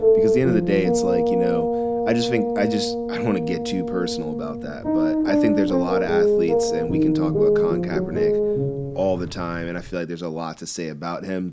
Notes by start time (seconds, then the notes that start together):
0.00 A3
0.44 F3
0.83 A#3
4.84 D#4
5.27 D4
5.70 C4
5.88 A#3
6.07 G#3
6.47 A#3
6.89 D#3
7.33 G#3
7.69 F3
7.93 F#3
8.14 G#3
8.55 C#3